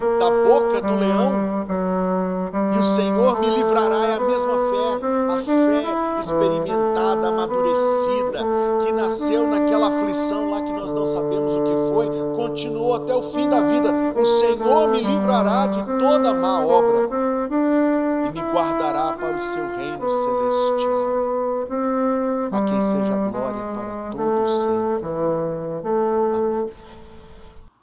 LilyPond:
\new Staff \with { instrumentName = "bassoon" } { \time 4/4 \tempo 4 = 72 ais4 g4 fis4 g4 | a4 b4 c'8 d'8 e'8 e8 | a4 b4 a4 d'4~ | d'4 d2. |
d'4 ais8 a8 g4 c'4 | ais8 c'8 d'4 e'4 f'4 | b2 c'4 g4 | gis4 a4 e4 a4 | }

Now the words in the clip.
da boca do leão, e o Senhor me livrará, é a mesma fé a fé experimentada, amadurecida, que nasceu naquela aflição lá que nós não sabemos o que foi, continuou até o fim da vida. O Senhor me livrará de toda má obra e me guardará para o seu reino celestial. A quem seja glória para todos sempre. Amém.